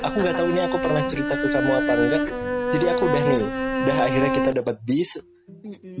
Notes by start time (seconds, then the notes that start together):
0.00 C4
1.13 D4
2.29 B3
3.39 C4